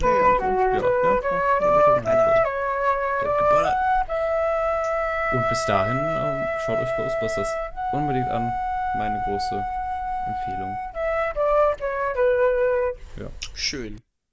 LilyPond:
\new Staff \with { instrumentName = "flute" } { \time 4/4 \tempo 4 = 148 b'4 fis'4 b'4 cis''4 | d''4 e''4 cis''2 | d''4 fis''4 e''2~ | e''1~ |
e''2. fis''4~ | fis''1~ | fis''2. e''4 | d''4 cis''4 b'2 | }